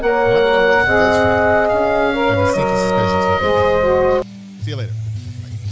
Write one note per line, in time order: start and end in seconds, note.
0.00 0.86 A#3
0.00 0.85 A#4
0.00 0.86 C#5
0.00 1.68 F#5
0.86 1.70 C4
0.86 2.13 G#4
0.86 2.12 D#5
1.68 2.54 C#4
1.68 2.52 F5
2.12 2.34 A#4
2.12 3.39 C#5
2.34 2.55 B4
2.52 3.39 F#3
2.52 3.41 A#4
2.52 4.21 D#5
3.39 4.22 G#3
3.39 3.80 G#4
3.39 4.22 C5
3.80 4.22 F#4